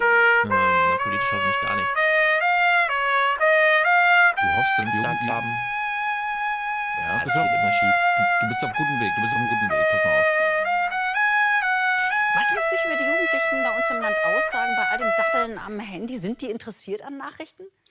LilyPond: \new Staff \with { instrumentName = "trumpet" } { \time 4/4 \tempo 4 = 124 ais'4 c''4 cis''2 | dis''4 f''4 cis''4 dis''4 | f''4 g''4 gis''2~ | gis''2. f''4~ |
f''4. fis''8 gis''2 | dis''2 f''8 fis''8 gis''4 | fis''4 gis''4 e''2~ | e''4 dis''4 fis''4 e''4 | }